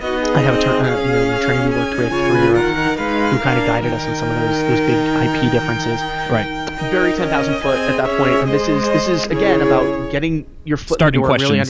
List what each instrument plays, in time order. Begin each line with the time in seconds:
0.00 cello B3, viola D#4, violin F#4 D#5
0.20 violin G#4
0.43 cello C4
0.84 cello C#4, viola C#4, violin F5
1.71 violin G#5
1.92 viola D#4
2.10 cello C#3, viola F4, violin C#5
2.32 violin B4
2.54 cello D#3, violin A#4 F#5
2.76 viola D#4
2.96 cello G#3, violin B4 F5
3.36 cello A#3, violin A#4
3.43 viola D4
3.80 cello D#3, viola D#4, violin G5
6.77 cello D#4, viola A#4, violin D#5
7.18 cello C#4
7.59 cello C4, viola G#4, violin G#5
8.04 cello C#4, violin C#5 E5
8.45 cello G#3, violin C5 D#5
9.28 cello C#3, viola E4, violin G#4 C#5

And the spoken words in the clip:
I have a uh, you know an attorney we worked with for Europe, who kind of guided us on some of those those big IP differences. Right. very 10,000 foot at that point and this is this is again about getting your foot Starting in the door and really questions.